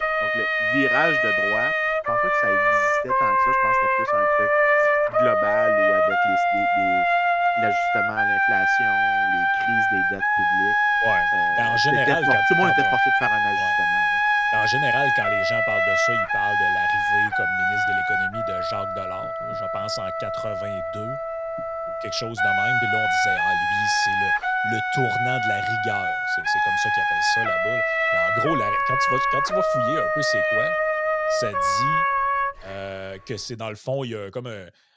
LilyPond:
\new Staff \with { instrumentName = "trumpet" } { \time 4/4 \tempo 4 = 59 dis''2 d''4 c''4 | d''4 dis''4 f''2 | g''2 gis''2 | g''4 gis''2 e''4 |
gis''4 fis''4 e''2~ | e''2 fis''4 gis''4 | fis''2 gis''4 e''4 | cis''4 dis''2 cis''4 | }